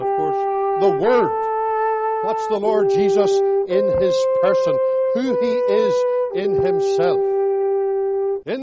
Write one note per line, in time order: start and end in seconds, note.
0.00 1.02 G4
1.02 2.60 A4
2.63 3.68 G4
3.68 5.25 C5
5.25 6.30 B4
6.30 8.41 G4